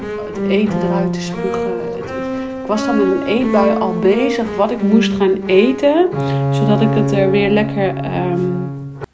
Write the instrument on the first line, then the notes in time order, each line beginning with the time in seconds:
double bass
0.00 G#3
0.34 G3
0.69 F3
1.33 A#3
2.06 C4
2.72 C#4
3.42 A3
4.09 A#3
4.44 G#3
4.78 G3
5.45 G#3
6.12 C#3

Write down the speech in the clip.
het eten eruit te spugen. Het, het, ik was dan met een eetbui al bezig wat ik moest gaan eten. Zodat ik het er weer lekker um,